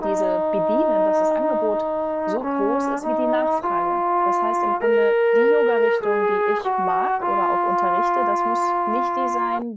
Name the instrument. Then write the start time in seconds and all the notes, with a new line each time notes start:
trombone
0.00 D#4
2.42 C#4
3.02 D#4
3.62 F4
4.81 A#4
6.01 G#4
6.64 F#4
7.21 F4